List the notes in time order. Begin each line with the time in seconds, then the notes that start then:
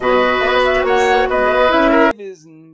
0.00 B2 F#4 B4 D#5
0.40 B3
0.64 E5
0.83 A#3 C#5 F#5
1.28 B3 B4 D#5
1.68 C#4 E4 E5
1.91 A#4